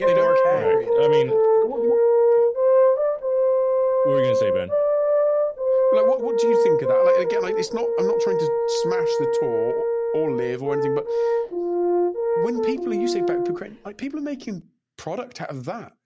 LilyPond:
\new Staff \with { instrumentName = "horn" } { \time 4/4 \tempo 4 = 141 c''4. a'8 ais'4 a'4 | ais'2 c''4 d''8 c''8~ | c''2. d''4~ | d''4 c''4. ais'4. |
c''4 ais'8 a'8 ais'2~ | ais'1~ | ais'4 a'4 ais'4 f'4~ | f'8 ais'4 a'8 f'2 | }